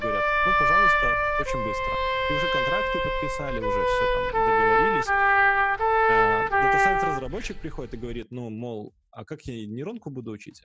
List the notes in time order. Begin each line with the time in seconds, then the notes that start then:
0.00 D5
1.45 C5
3.61 B4
4.33 A4
5.05 G4
5.78 A4
6.50 G4